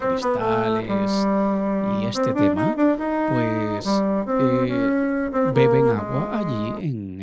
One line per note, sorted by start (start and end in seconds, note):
0.00 0.21 C4
0.21 0.38 B3
0.38 0.81 A3
0.88 2.13 G3
2.13 2.34 C4
2.34 2.55 D4
2.55 2.76 D#4
2.76 2.97 D4
2.97 3.83 D#4
3.84 4.25 G3
4.25 4.67 C4
4.67 5.31 C#4
5.32 5.53 C4
5.54 5.95 A#3
5.95 6.80 G#3